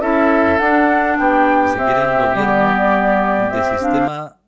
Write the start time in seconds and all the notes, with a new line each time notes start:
0.00 C#4 E4 A4 E5
0.58 D4 F#5
1.17 B3 G4 G5
1.76 C4 E5
2.35 G3 B3 D5
3.49 C4 E5
3.81 D4 F5